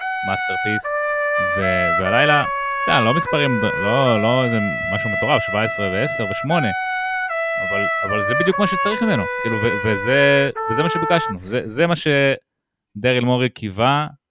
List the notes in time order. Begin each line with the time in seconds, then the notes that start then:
0.00 F#5
0.83 D5
1.61 E5
2.04 D5
2.43 C#5
3.25 B4
4.05 E5
6.49 F#5
7.29 E5
8.08 D5
8.51 C#5
8.90 B4
10.56 A4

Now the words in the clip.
masterpiece, והלילה, אתה יודע, לא מספרים, לא, לא איזה משהו מטורף, 17 ו-10 ו-8, אבל, אבל זה בדיוק מה שצריך ממנו, כאילו, ו- וזה, וזה מה שביקשנו, זה, זה מה שדריל מורי קיווה,